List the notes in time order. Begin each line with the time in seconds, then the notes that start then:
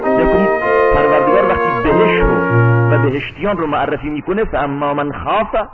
0.00 C4 D#4 G4 D#5
0.32 A#3
0.61 A3 F4 C5
1.25 A#3 C#5
1.57 A#4
1.84 F3 D#4 A4 C5
2.18 C#4 A#4
2.48 A#2 F4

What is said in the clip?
نکنید پروردگار وقتی بهش رو و بهشتیان رو معرفی می‌کنه فاما من خاف